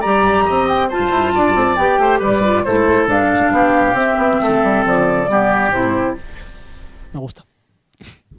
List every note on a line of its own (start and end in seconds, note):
0.00 0.48 G3
0.00 0.90 G4
0.00 0.44 D5
0.00 0.66 A#5
0.45 0.92 C4
0.45 0.88 D#5
0.67 0.89 G5
0.88 1.77 F4
0.88 1.10 F4
0.88 1.32 C5
0.88 1.76 A5
1.10 1.32 E4
1.34 1.55 D4
1.34 2.00 D5
1.55 1.76 C4
1.76 1.97 B3
1.76 2.43 G4
1.76 2.19 G5
1.97 2.19 A3
1.97 2.19 C5
2.19 2.64 G3
2.19 2.63 B4
2.19 2.63 D5
2.43 2.65 F4
2.63 3.07 A3
2.63 3.09 E4
2.63 3.52 A4
2.63 3.07 C5
3.07 3.51 D4
3.07 3.96 D4
3.07 3.97 F5
3.52 3.93 B3
3.52 4.41 G4
3.93 4.15 C4
3.93 5.27 C4
3.93 4.84 E5
4.17 4.39 B3
4.41 4.63 A3
4.41 5.30 A4
4.63 4.85 G3
4.85 5.28 F3
4.85 5.71 D5
5.27 5.72 G3
5.27 5.71 B3
5.27 6.18 G4
5.71 6.16 C3
5.71 6.16 E4
5.71 6.15 C5